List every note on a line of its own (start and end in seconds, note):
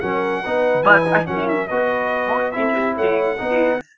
0.00 0.44 F#3
0.00 0.44 C#4
0.00 0.42 A#4
0.00 0.83 F#5
0.42 0.85 B3
0.42 0.83 D#4
0.42 1.26 B4
0.83 1.27 E3
0.83 1.04 E4
0.83 1.25 G#5
1.06 1.25 D#4
1.25 1.70 F#3
1.25 1.68 C#4
1.25 1.68 A#4
1.25 1.47 F#5
1.48 1.67 E5
1.67 2.55 B3
1.67 2.52 F#4
1.67 2.53 B4
1.67 2.51 D#5
2.51 2.97 C4
2.51 3.37 E4
2.51 2.73 A4
2.51 2.93 E5
2.73 2.94 G4
2.95 3.39 A3
2.95 3.38 C#5
2.95 3.81 F#5
3.37 3.81 B3
3.37 3.80 D#4
3.37 3.81 B4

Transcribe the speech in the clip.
But I think most interesting is